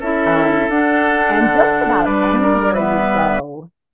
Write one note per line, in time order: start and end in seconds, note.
0.00 0.68 C#4
0.00 0.70 E4
0.00 2.04 A4
0.00 0.70 E5
0.68 1.36 D4
0.68 2.75 D4
0.68 2.05 F#5
1.37 2.05 D3
2.04 3.40 G3
2.04 2.38 B4
2.04 2.73 D5
2.41 2.74 A#4
2.73 3.40 B3
2.73 3.40 B4
2.73 3.40 E5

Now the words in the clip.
Um, and just about anywhere you go,